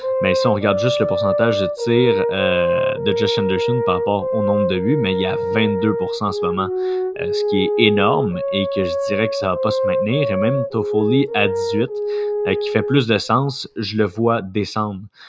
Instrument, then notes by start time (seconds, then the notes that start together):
horn
0.00 C5
0.60 D5
1.77 A#4
2.35 C5
2.95 A#4
4.17 C5
4.73 A#4
6.25 G#4
6.55 F#4
7.14 G#4
8.31 C#5
9.50 C5
10.09 C#5
10.70 G#4
11.27 A#4
11.86 G#4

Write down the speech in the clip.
Mais si on regarde juste le pourcentage de tir euh, de Josh Anderson par rapport au nombre de buts, mais il y a 22% en ce moment, euh, ce qui est énorme et que je dirais que ça va pas se maintenir. Et même Toffoli à 18. Euh, qui fait plus de sens, je le vois descendre.